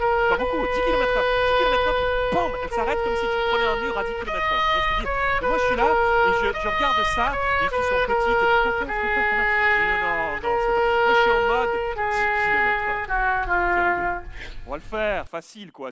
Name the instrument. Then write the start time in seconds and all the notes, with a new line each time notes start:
oboe
0.00 A#4
0.38 B4
2.71 A#4
4.26 D#5
5.03 C#5
5.41 B4
5.77 A#4
6.53 D#5
7.32 C#5
7.71 B4
8.08 A#4
8.87 G#4
10.43 A#4
11.95 G#4
13.08 F#4
13.46 F4